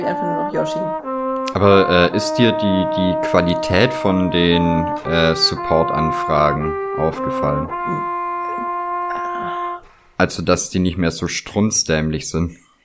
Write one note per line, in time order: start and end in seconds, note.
0.00 0.53 D4
0.53 1.03 D#4
1.03 1.56 C4
1.62 2.10 F4
2.10 4.49 D#4
4.49 5.02 D4
5.04 5.56 G4
5.56 6.59 F4
6.59 7.12 G4
7.15 7.68 C4
7.69 9.82 F4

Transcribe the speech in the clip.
ich einfach nur noch Yoshi. Aber äh, ist dir die, die Qualität von den äh, Support-Anfragen aufgefallen? Also, dass die nicht mehr so strunzdämlich sind.